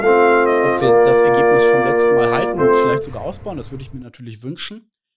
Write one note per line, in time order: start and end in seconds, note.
0.00 0.77 A3
0.00 0.82 C4
0.00 2.99 F4
0.00 0.46 F5
0.46 0.79 D#5
0.80 2.57 A#3
0.80 2.56 A#3
0.80 2.57 D5
2.56 3.02 A3
2.56 3.00 C4
2.56 3.01 C5